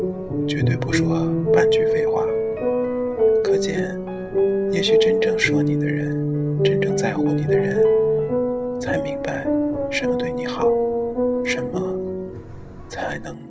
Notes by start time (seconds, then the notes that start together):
0.00 F#3
0.29 D3
0.60 B2
0.89 E3
1.44 A3
2.60 B3
3.16 A3
3.44 G3
3.74 F#3
4.32 G3
4.86 A3
5.45 D3
6.57 G3
7.14 D3
7.46 G3
7.72 A3
8.29 B3
8.86 C#4
9.44 D4
9.73 C#4
10.01 B3
10.59 A#3
11.15 B3
11.72 F#3